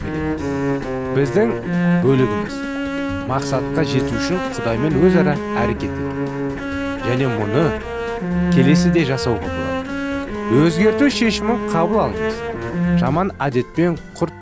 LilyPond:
\new Staff \with { instrumentName = "cello" } { \time 4/4 \tempo 4 = 146 dis4 cis4 c4 ais,4 | f4 gis4 cis'2 | cis2 cis'8 c'8 ais8 gis8 | fis4 gis4 cis2 |
cis'4 c'8 ais8 a4 ais4 | f2 ais4 c'4 | cis'4 gis4 a4 gis4~ | gis4. a8 ais8 ais,8 f4 | }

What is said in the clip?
береді. Біздің бөлігіміз мақсатқа жету үшін құдаймен өзара әрекет ету. Және мұны келесі де жасауға болады. Өзгерту шешімін қабыл алыңыз. Жаман әдетпен құрт